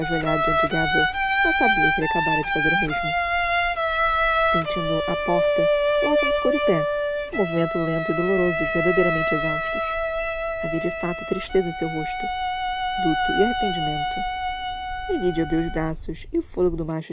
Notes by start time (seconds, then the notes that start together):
0.00 F#5
0.25 E5
0.70 F#5
1.13 G5
2.01 A5
2.43 G5
2.89 F5
3.76 E5
4.64 D5
7.33 E5
11.48 F#5